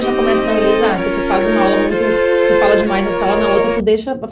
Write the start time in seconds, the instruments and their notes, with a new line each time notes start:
0.00 cello C4, viola D#4, violin G4 D#5
0.48 violin A4
0.93 cello C#4, viola F4, violin A#4 C#5
1.43 cello D#4
1.88 cello F4, violin A4 C5
2.86 cello A#3, violin A#4 C#5